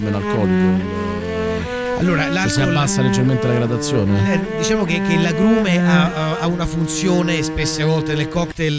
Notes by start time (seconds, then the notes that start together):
0.00 A3
0.20 G#3
0.39 F#3
0.82 G#3
1.21 A3
1.62 B3
2.02 C#4
2.40 D4
2.84 G3
3.25 A3
3.65 D3
4.08 G3
4.44 A3
4.89 G3
5.29 A3
5.65 F3
6.07 A#3
6.48 D#3